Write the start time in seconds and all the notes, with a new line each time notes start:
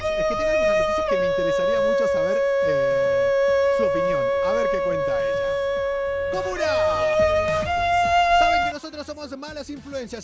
0.00 D#5
1.08 C#5
6.56 D#5
7.65 F5